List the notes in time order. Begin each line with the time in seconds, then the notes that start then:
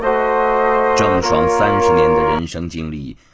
0.00 A3 F#4 C5 D#5
1.21 A#3 F4 A#4 C#5